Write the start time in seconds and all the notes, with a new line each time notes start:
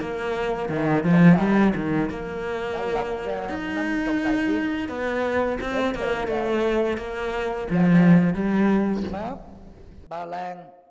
0.00 A#3
0.68 D#3
1.04 F3
1.38 G3
1.75 D#3
2.09 A#3
3.49 D#4
4.88 B3
5.60 C4
5.94 A#3
6.27 A3
6.97 A#3
7.70 F3
8.33 G3